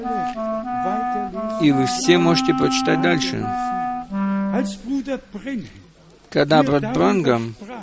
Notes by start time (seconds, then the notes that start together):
0.00 B3
0.33 A3
0.63 B3
1.31 A3
1.67 B3
2.00 C4
3.37 B3
4.07 G3